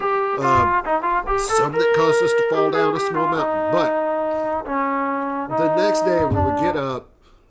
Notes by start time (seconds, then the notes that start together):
0.00 G4
0.42 F4
0.85 D#4
1.02 F4
1.27 G4
1.48 A4
1.72 A#4
2.54 G4
2.73 G#4
2.95 G4
3.15 F4
3.38 D#4
4.65 C#4
5.49 D#4
6.33 D4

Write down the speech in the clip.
Uh, some that caused us to fall down a small mountain. But the next day we would get up